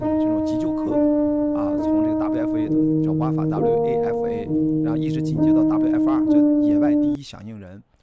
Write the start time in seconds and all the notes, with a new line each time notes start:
0.00 D#4
0.90 D4
1.78 D#4
2.66 D#3
3.59 A#3
4.45 D#3
5.37 D#4
6.26 D4